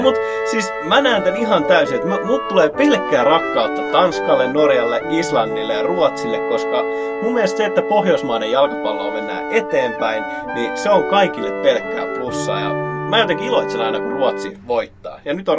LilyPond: <<
  \new Staff \with { instrumentName = "trumpet" } { \time 4/4 \tempo 4 = 132 e''2 fis''2 | e''8 d''8 cis''4 d''4 e''4 | fis''4 g''4 e''4 fis''4 | e''1~ |
e''2. fis''4~ | fis''4~ fis''16 a''8. fis''4 g''4 | fis''4 e''2 d''4~ | d''4 b'2. | }
  \new Staff \with { instrumentName = "horn" } { \time 4/4 cis''2 d''4. cis''8 | b'4 a'4 g'8 fis'8 e'4 | a'4 b'4 a'2~ | a'1~ |
a'1~ | a'2. b'4 | fis'4 b'4 a'8 g'8 fis'4~ | fis'4 g'2. | }
  \new Staff \with { instrumentName = "trombone" } { \time 4/4 a'2. d'4 | e'2 d'4 a'8 g'8 | fis'8 e'8 d'4 cis'4 d'4 | cis'1~ |
cis'2. d'4~ | d'1~ | d'2 cis'4 d'4~ | d'1 | }
  \new Staff \with { instrumentName = "tuba" } { \time 4/4 a2 d'8 cis'8 b8 a8 | gis4 a4 b4 cis'4 | d'4 g4 a4 e8 d8 | a1~ |
a2. d'4~ | d'2 cis'4 b4 | a4 g4 a4 d4~ | d4 g2. | }
>>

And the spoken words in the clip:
mut siis mä näen tämän ihan täysin, että mut tulee pelkkää rakkautta Tanskalle, Norjalle, Islannille ja Ruotsille, koska mun mielestä se, että Pohjoismaiden jalkapalloa mennään eteenpäin, niin se on kaikille pelkkää plussaa ja mä jotenkin iloitsen aina, kun Ruotsi voittaa. Ja nyt on